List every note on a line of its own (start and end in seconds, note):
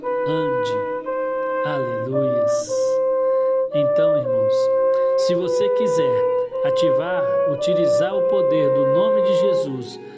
0.01 1.04 B4
1.04 2.10 C5
2.12 2.65 D5
2.67 3.71 C5
3.71 4.23 D5
4.23 5.42 C5
5.42 6.48 B4
6.51 7.03 C5
7.03 7.56 C#5
7.57 8.10 D5
8.10 9.68 C5